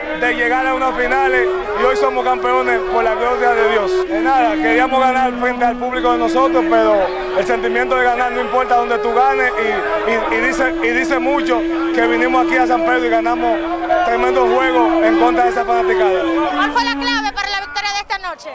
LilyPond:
\new Staff \with { instrumentName = "viola" } { \time 4/4 \tempo 4 = 111 dis'2 fis'4 gis'4 | fis'2 gis'4 fis'8 e'8 | dis'4 b2 e'4~ | e'4 fis'2 gis'4~ |
gis'2. e'4~ | e'1~ | e'2 fis'4 e'4~ | e'8 fis'16 g'16 fis'4 e'8 d'8 cis'4 | }